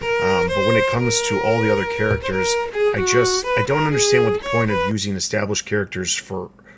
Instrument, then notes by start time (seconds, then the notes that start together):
violin
0.01 A#4
0.47 C5
0.97 A#4
2.21 C5
2.31 A#4
2.73 G#4
2.96 F#4
3.43 B4
3.69 A#4
3.91 G#4
4.42 C#5
4.68 B4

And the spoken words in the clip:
Um, but when it comes to all the other characters, I just I don't understand what the point of using established characters for